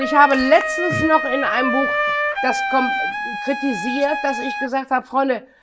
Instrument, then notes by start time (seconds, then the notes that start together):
trumpet
0.00 D#5
1.55 D5
2.35 G5
3.11 G#5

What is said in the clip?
Ich habe letztens noch in einem Buch das kritisiert, dass ich gesagt habe, Freunde,